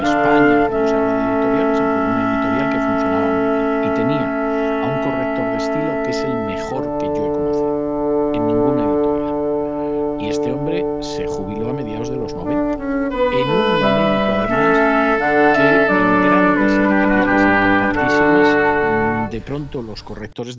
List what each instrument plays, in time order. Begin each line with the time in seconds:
0.00 bassoon D3, clarinet D4, oboe A4, flute F5
0.68 bassoon A3, clarinet C#4, flute E5
6.70 bassoon D3, clarinet D4, flute F#5
12.43 bassoon D4
12.77 bassoon C#4
13.09 bassoon B3, oboe B4
13.46 bassoon A3
13.79 bassoon G3, flute E5
14.48 bassoon A3, clarinet C#4, oboe A4
15.18 bassoon D3, clarinet D4, flute F#5
15.53 clarinet C#4, flute E5
15.86 bassoon F#3, clarinet D4, flute D5
16.55 bassoon G3, flute B4
16.89 oboe G4
17.08 oboe F#4
17.25 bassoon G2, oboe G4
17.93 bassoon D3, oboe F#4, flute A4